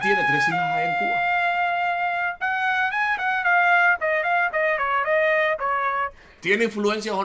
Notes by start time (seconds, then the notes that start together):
0.00 G#5
0.51 F5
2.40 F#5
2.91 G#5
3.18 F#5
3.44 F5
4.00 D#5
4.23 F5
4.52 D#5
4.78 C#5
5.04 D#5
5.59 C#5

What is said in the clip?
tiene tres hijas allá en Cuba. ¿Tiene influencias o